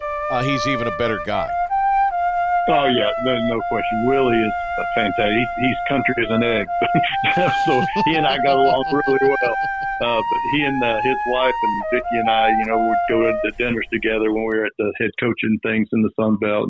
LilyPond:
\new Staff \with { instrumentName = "flute" } { \time 4/4 \tempo 4 = 142 d''2. e''8 f''8 | g''4 f''2 e''4~ | e''8 f''2.~ f''8~ | f''2~ f''8. e''4 f''16~ |
f''8. g''2 a''8 g''8 f''16~ | f''8. g''2. ais''16~ | ais''4 gis''2 ais''4 | dis''8 f''8 g''4 f''4 dis''4 | }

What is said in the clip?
uh, he's even a better guy. Oh yeah, no, no question. Willie is fantastic. He's, he's country as an egg, so he and I got along really well. Uh, but he and uh, his wife and Vicky and I, you know, would go to dinners together when we were at the head coaching things in the Sun Belt.